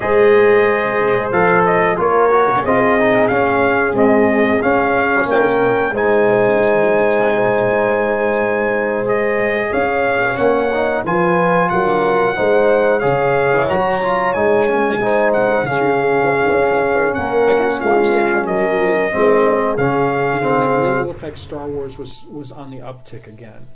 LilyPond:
<<
  \new Staff \with { instrumentName = "trumpet" } { \time 4/4 \tempo 4 = 91 dis''2 f''8 dis''8 cis''4 | dis''4 f''4 dis''4 f''4 | g''4 gis''2.~ | gis''4.~ gis''16 dis''4 f''4 fis''16~ |
fis''8. gis''4 fis''2 f''16~ | f''8. ais''4 gis''4. fis''8 f''16~ | f''2 fis''4 f''4 | dis''2 f''2 | }
  \new Staff \with { instrumentName = "horn" } { \time 4/4 c''2. ais'4 | gis'1 | ais'4 c''2.~ | c''2~ c''8. cis''4~ cis''16~ |
cis''8. b'4 ais'4 c''4 cis''16~ | cis''2~ cis''8. c''4 gis'16~ | gis'2 ais'4 f'4 | ais'4 gis'2. | }
  \new Staff \with { instrumentName = "trombone" } { \time 4/4 gis'2 a'4 f'8 fis'8 | f'8 dis'8 cis'4 gis4 cis'4~ | cis'4 dis'2.~ | dis'4.~ dis'16 gis'2 cis'16~ |
cis'16 dis'8 f'2 dis'4 gis'16~ | gis'8. fis'8 f'8 dis'8 cis'8 dis'4 cis'16~ | cis'1~ | cis'4 c'4 cis'4 c'4 | }
  \new Staff \with { instrumentName = "tuba" } { \time 4/4 gis2 f4 ais4 | c'4 cis'4 c'4 cis'4 | ais4 gis2.~ | gis2~ gis8. cis'4 ais16~ |
ais8. f4 fis4 gis4 cis16~ | cis8. fis4 gis2 cis16~ | cis4 cis'4 ais4 gis4 | fis4 gis4 cis2 | }
>>